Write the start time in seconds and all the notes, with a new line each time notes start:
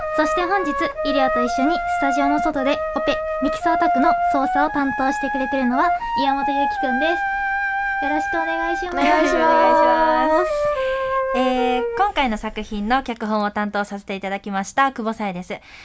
0.00 D#5
0.39 C#5
0.95 D#5
1.46 F5
2.53 D#5
3.60 F5
4.39 F#5
4.66 G#5
5.71 F5
5.99 A#5
6.24 G#5
6.76 G5
8.93 F5
9.15 D#5
9.44 D5
9.97 D#5
10.50 D5
10.74 C5
11.55 A#4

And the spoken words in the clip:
そして本日医療と一緒にスタジオの外でオペミキサータクの操作を担当してくれてるのは岩本ゆきくんですよろしくお願いしますお願いしま。ますえー今回の作品の脚本を担当させていただきました久保さえです、